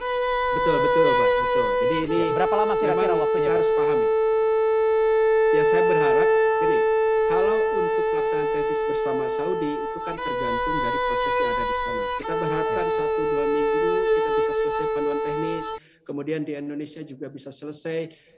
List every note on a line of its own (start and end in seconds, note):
0.00 2.03 B4
2.07 10.16 A4
10.16 12.20 B4
12.23 15.78 A4